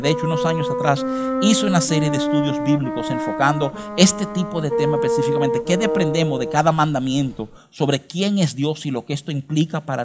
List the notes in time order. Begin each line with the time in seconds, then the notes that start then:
0.00 B3
0.94 C4
1.87 D4
2.81 D#4
3.72 G#3
4.68 A#3
5.64 D#3